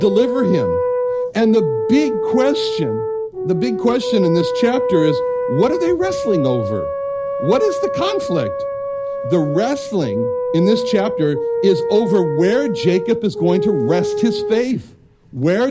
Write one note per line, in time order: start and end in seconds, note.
0.00 1.33 B4
1.35 3.33 A4
3.33 3.99 F#4
3.99 5.99 B4
5.99 9.99 C#5
10.00 11.32 B4
11.32 13.32 A#4
13.32 14.65 G#4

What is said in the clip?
deliver him. And the big question, the big question in this chapter is, what are they wrestling over? What is the conflict? The wrestling in this chapter is over where Jacob is going to rest his faith, where